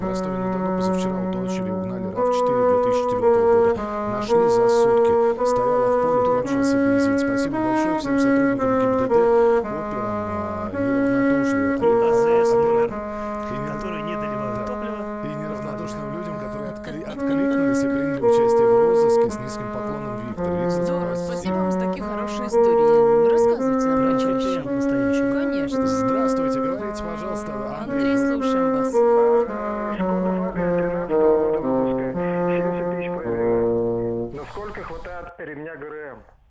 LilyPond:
\new Staff \with { instrumentName = "bassoon" } { \time 4/4 \tempo 4 = 56 fis2 b4 ais8 gis8 | ais4 b4 cis'4 dis'8 cis'8 | c'8 ais8 gis4 cis'4 ais4 | gis1 |
cis'4 ais4 gis4 f4 | fis8 gis8 ais4 c'4 cis'4 | c'4 gis4 cis'8 c'8 ais8 gis8 | fis8 f8 dis8 c8 f4 ais,4 | }